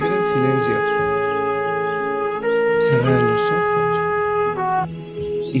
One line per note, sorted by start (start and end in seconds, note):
0.00 2.42 G#4
2.42 3.02 A#4
3.04 4.56 G#4
4.56 4.85 F#4